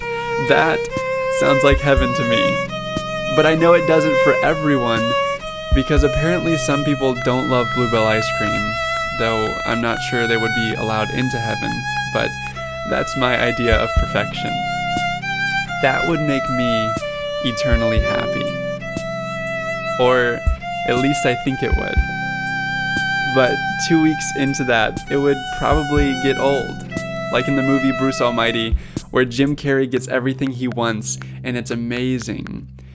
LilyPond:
\new Staff \with { instrumentName = "violin" } { \time 4/4 \tempo 4 = 67 ais'4 c''4 cis''4 dis''4 | c''4 cis''4 dis''2 | e''2. fis''4 | gis''2 e''2 |
f''4 g''8 f''8 e''4 d''4~ | d''4 e''2 f''4 | g''1 | fis''2 e''2 | }